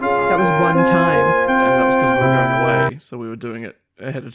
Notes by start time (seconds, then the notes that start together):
0.00 C#4 F4 G#4 F5
0.38 A#4 G5
0.71 C4 C5 G#5
1.12 A#3
1.47 C4 G5
2.20 C3 E4
2.56 A#4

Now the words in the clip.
Um, That was one time. and that was because we were going away, so we were doing it ahead of